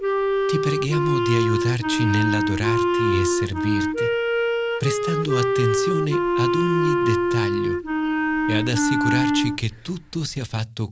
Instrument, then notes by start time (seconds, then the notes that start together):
clarinet
0.00 G4
0.88 F4
1.79 D#4
2.60 F4
3.51 D#4
3.94 A#4
4.81 G#4
5.26 G4
6.08 F4
7.83 D#4
8.70 D4